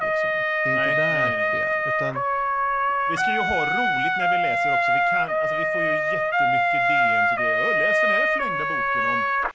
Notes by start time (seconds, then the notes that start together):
0.00 D#5
2.14 C#5
3.17 F#5
4.21 F5
5.27 D#5
6.32 F5
7.37 D#5
8.39 C#5